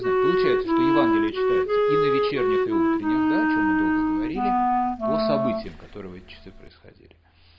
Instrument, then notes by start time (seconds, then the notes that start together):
clarinet
0.00 F#4
0.63 E4
1.32 F#4
1.65 G#4
2.33 F#4
2.67 E4
2.99 D#4
4.31 B3
4.97 A3